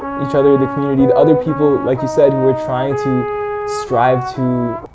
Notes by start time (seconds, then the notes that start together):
0.00 C#4
0.96 B3
1.45 C#4
1.96 D#4
2.90 G#4
3.87 F#4
4.34 E4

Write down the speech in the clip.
Each other, the community, the other people, like you said, who are trying to strive to